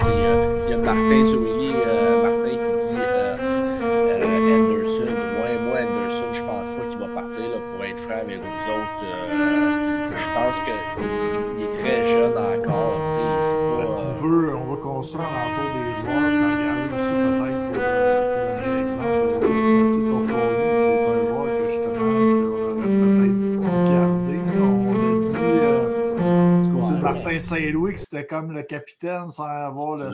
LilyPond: \new Staff \with { instrumentName = "double bass" } { \time 4/4 \tempo 4 = 71 ais4 a4 ais4. b8 | c'8 ais8 a4 ais2~ | ais2 dis'4 d'4 | dis'4 gis4 ais4 dis4~ |
dis2 dis'4 d'4 | c'4 b4 c'8 ais8 a4 | ais2 a4 g4 | f4 g8 a8 ais4 f4 | }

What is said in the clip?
Il y, a, il y a Martin Zoeli, euh, Martin qui dit euh, euh, Anderson. Ouais, moi, Anderson, je pense pas qu'il va partir là, pour être franc avec vous autres. je pense que il est très jeune encore. C'est pas, on, veut, on veut construire l'entour des joueurs puis regarder aussi peut-être pour donner l'exemple aux jeunes. Mais Toffoli, c'est un joueur que justement qu'on aurait peut-être On a dit Du côté de Martin Saint-Louis, c'était comme le capitaine sans avoir le